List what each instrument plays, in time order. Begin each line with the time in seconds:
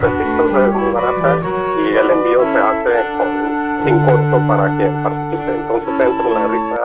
0.00 double bass B3, clarinet D4, saxophone F#4, flute B4
0.23 double bass A3
0.47 double bass G3, saxophone G4
0.70 clarinet E4, flute C#5
0.93 double bass F#3, clarinet F#4, saxophone B4, flute D5
1.18 double bass E3, clarinet G4
1.41 double bass F#3, clarinet F#4, saxophone A#4, flute C#5
1.90 double bass B3, saxophone B4, flute D5
2.37 double bass C#4, clarinet E4, saxophone A4, flute E5
2.84 double bass D4, clarinet D4, flute F#5
3.83 double bass D3
5.37 double bass D4
5.82 double bass C#4, clarinet E4, flute A5
6.30 double bass A3, saxophone C#5